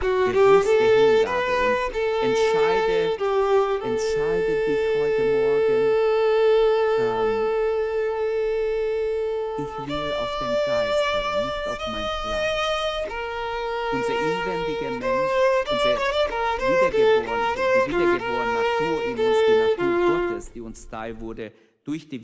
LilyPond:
\new Staff \with { instrumentName = "violin" } { \time 4/4 \tempo 4 = 94 fis'8 g'8 a'4 b'4 a'4~ | a'4 g'4 a'2~ | a'1~ | a'2.~ a'8 d''8~ |
d''2~ d''8 dis''4.~ | dis''8 ais'2. c''8~ | c''8 d''8 cis''16 d''16 ais'8 c''8 a'8 ais'8 c''8 | f'8 ais'4. a'4 f'4 | }